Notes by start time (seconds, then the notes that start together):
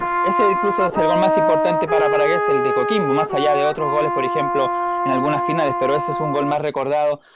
0.00 F4
0.94 D#4
1.87 G#4
3.29 F#4
3.76 F4